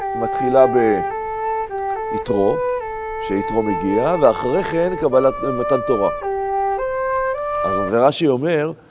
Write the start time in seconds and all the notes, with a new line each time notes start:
0.00 G4
1.10 A4
1.69 G4
1.95 A4
2.26 B4
2.79 A4
5.09 D5
6.22 G4
6.78 C5
7.33 D5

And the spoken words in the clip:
מתחילה ביתרו, שיתרו מגיע, ואחרי כן קבלת מתן תורה. אז ורש"י אומר,